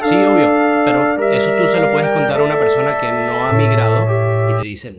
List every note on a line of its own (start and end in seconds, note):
0.00 1.16 D4
0.00 1.15 A4
0.00 3.50 D5
0.00 1.17 F5
1.16 2.32 G3
1.16 2.31 A#4
1.16 1.74 E5
1.74 2.02 F5
2.02 2.31 G5
2.33 3.49 A3
2.33 4.07 A4
2.33 4.63 E5
3.49 4.63 A2
3.49 4.63 C#5
4.07 4.63 G4